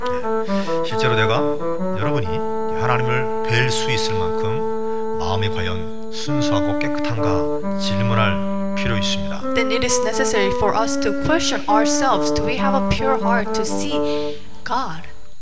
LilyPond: \new Staff \with { instrumentName = "bassoon" } { \time 4/4 \tempo 4 = 134 b8 a8 g8 e8 a4 d8 e8 | fis8 d8 a2.~ | a1~ | a2 d'2 |
d4 g2.~ | g4 c'4 b8 a8 b4 | cis'2 d'4 d4 | g4 a8 g8 a8 g,8 d4 | }